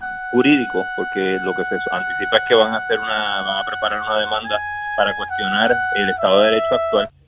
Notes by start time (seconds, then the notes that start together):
0.00 F#5
4.42 G#5
5.29 F#5
6.18 E5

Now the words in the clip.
jurídicos, porque lo que se anticipa es que van a hacer una, van a preparar una demanda para cuestionar el Estado de Derecho actual,